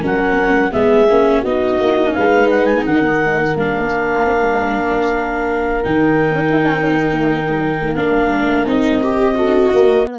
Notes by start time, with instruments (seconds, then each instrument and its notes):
0.00 tuba F#3, viola C#4, horn A#4, clarinet F#5
0.71 tuba G#3, viola B3, horn G#4, clarinet E5
1.09 tuba A#3, viola C#4
1.40 tuba B3, viola D#4, horn F#4, clarinet D#5
1.80 tuba A#3
2.13 tuba G#3, horn B4, clarinet F5
2.50 clarinet F#5
2.65 clarinet G#5
2.85 tuba D#3, horn A#4, clarinet F#5
3.55 tuba A#3, viola D4, clarinet F5
5.83 tuba D#3, viola D#4, clarinet G5
7.95 tuba A#3, viola D4, clarinet F5
8.65 tuba C4, viola D#4, clarinet D#5
9.02 viola G4
9.34 viola F#4, horn A4
9.73 tuba A#3, horn A#4